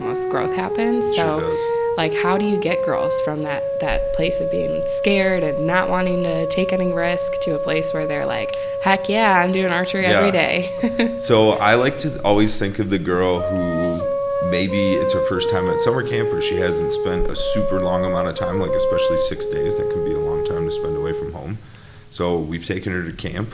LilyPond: \new Staff \with { instrumentName = "horn" } { \time 4/4 \tempo 4 = 90 fis'4 gis'4 ais'4 gis'4 | c''4 cis''2.~ | cis''1~ | cis''1~ |
cis''1 | dis''4 cis''4 c''4 ais'4 | gis'2 cis''4. c''16 ais'16 | c''4 gis'2. | }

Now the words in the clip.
most growth happens. So, sure like how do you get girls from that that place of being scared and not wanting to take any risk to a place where they're like heck yeah i'm doing archery every Yeah. day So I like to always think of the girl who maybe it's her first time at summer camp or she hasn't spent a super long amount of time, like especially six days. That can be a long time to spend away from home. So we've taken her to camp.